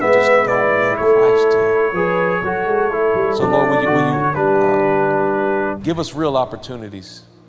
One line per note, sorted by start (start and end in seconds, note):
0.00 0.98 G#3
0.00 0.48 B3
0.00 0.97 B4
0.00 0.47 E5
0.47 1.93 E4
0.47 0.96 D5
0.96 1.92 A3
0.96 1.93 A4
0.96 3.38 C#5
1.92 2.41 F3
1.92 2.43 G#4
1.92 2.41 B4
2.42 2.65 F#3
2.42 2.91 F#4
2.42 4.35 A4
2.65 2.88 G#3
2.88 3.12 A3
2.88 3.39 E4
3.14 3.38 G3
3.39 3.86 F#3
3.39 3.85 D4
3.39 4.12 D5
3.85 4.35 D3
3.85 4.33 F#4
4.12 4.34 C#5
4.34 5.80 G3
4.34 5.80 D4
4.34 5.80 G4
4.34 5.80 B4